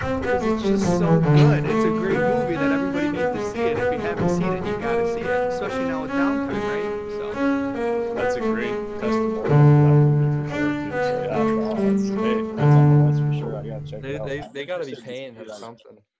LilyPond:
\new Staff \with { instrumentName = "double bass" } { \time 4/4 \tempo 4 = 143 c'8 b8 a8 g8 f8 e8 d4 | a4 b4 cis'4 d'8 b8 | gis8 ais8 b8 gis8 f8 fis8 gis8 ais8~ | ais8 b4 c'4 cis'4 gis8~ |
gis4. cis'4 ais4 b8 | a8 gis4 a4 d4.~ | d4 d'4 b4 a4 | g4 a4 d2 | }